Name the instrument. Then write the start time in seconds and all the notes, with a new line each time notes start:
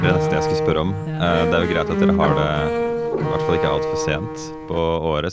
double bass
0.01 D#3
1.28 A#3
1.59 G#3
1.91 G3
2.27 D#3
2.55 A#3
3.20 D#3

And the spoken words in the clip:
det neste jeg skulle spørre om. Ja. Eh, Det er jo greit at dere har det i hvert fall ikke altfor sent på året,